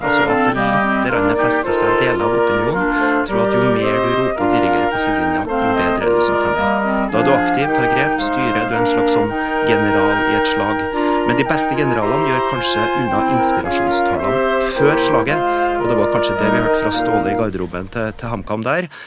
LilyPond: <<
  \new Staff \with { instrumentName = "flute" } { \time 4/4 \tempo 4 = 110 f''4 dis''4 d''4 c''4 | d''4 ais'8 c''8 d''4 dis''4 | f''4 g''4 f''8 dis''8 d''4 | dis''4 f''4 g''4 f''4~ |
f''4 g''2. | ais''4 g''8 gis''8 ais''4 gis''4 | g''4 f''4 e''4 c''4 | f''4 d''4 dis''4 f''4 | }
  \new Staff \with { instrumentName = "oboe" } { \time 4/4 ais'8 a'8 g'4 f'8 g'8 a'4 | ais'4 f'4 ais'4 c''4 | ais'2 c''4 ais'4~ | ais'4 gis'4 g'4 c''4 |
ais'1~ | ais'2 c''2~ | c''8 ais'8 gis'8 ais'8 c''4 g'4 | c''4 ais'2. | }
  \new Staff \with { instrumentName = "clarinet" } { \time 4/4 d'8 c'8 ais8 c'8 d'8 dis'8 f'4~ | f'4 d'4 g'2 | f'4 dis'4 c'4 f'4 | ais8 c'8 d'4 dis'2 |
d'4 dis'2. | f'4 dis'8 f'8 g'4 f'4 | e'4 f'4 g'4 e'4 | f'2 dis'2 | }
  \new Staff \with { instrumentName = "bassoon" } { \time 4/4 d4 g4 ais4 dis4 | ais4. a8 g4 c'4 | d'4 dis'4 a4 ais8 gis8 | g4 f4 dis4 gis4 |
ais4 dis2. | d'4 dis'4 e'4 f'4 | c'4 cis'4 c'4 ais4 | gis2 g8 dis8 ais,4 | }
>>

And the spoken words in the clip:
altså at det er litt fester seg deler av opinionen. Tror at jo mer du roper og dirigerer på sidelinja, jo bedre er du som tenner. Da er du aktiv, tar grep, styrer, du er en slags sånn general i et slag. Men de beste generalene gjør kanskje unna inspirasjonstalene før slaget, og det var kanskje det vi hørte fra Ståle i garderoben til, til HamKam der.